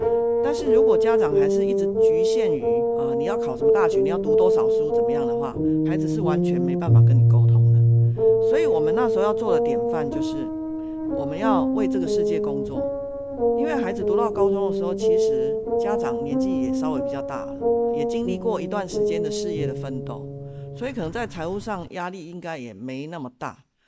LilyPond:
\new Staff \with { instrumentName = "tuba" } { \time 4/4 \tempo 4 = 92 ais4 a4 g4 a4 | ais4. a8 g8 a4 ais8~ | ais8 dis4 f4 ais,4.~ | ais,8 a2 ais4 dis'8~ |
dis'4 cis'8 c'4 gis4 cis'8~ | cis'8 ais4 gis8 g4 a4 | ais4 c'4 cis'4 ais4 | fis4 gis4 cis2 | }